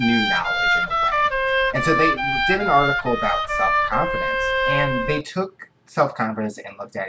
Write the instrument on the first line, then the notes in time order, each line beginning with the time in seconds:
oboe
0.00 G5
0.43 F5
0.89 E5
1.11 D5
1.30 C5
1.74 D5
2.16 G5
2.58 F5
3.05 D#5
3.47 D5
3.91 C5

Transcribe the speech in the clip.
new knowledge in a way. And so they did an article about self-confidence and they took self-confidence and looked at